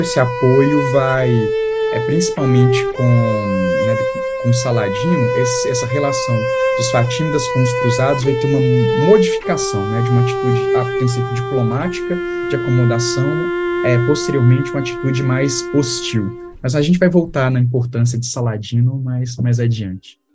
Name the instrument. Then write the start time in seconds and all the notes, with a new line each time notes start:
violin
0.00 B4
1.19 A4
2.37 G4
2.94 C5
4.70 B4
5.88 C5
7.04 B4
8.24 A4
9.42 G4
11.81 F4